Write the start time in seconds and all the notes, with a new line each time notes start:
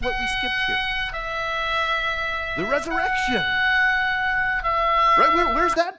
0.02 F#5
1.12 E5
2.90 F#5
4.63 E5